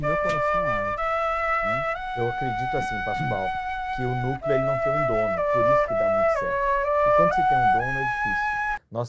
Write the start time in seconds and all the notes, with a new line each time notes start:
0.02 D5
0.97 E5
1.94 F#5
4.41 E5
5.37 D5
5.87 E5
6.35 C#5
6.84 D5
7.31 F#5
7.79 G#5